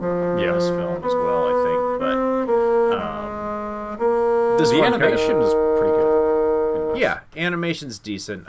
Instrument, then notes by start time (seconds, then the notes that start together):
bassoon
0.00 F3
1.01 B3
1.99 C4
2.46 A#3
2.97 G#3
3.99 A#3
4.99 D#3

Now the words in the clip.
Yeah. this film as well, I think. But um, this The one kind of- animation is pretty good. yeah, animation's decent.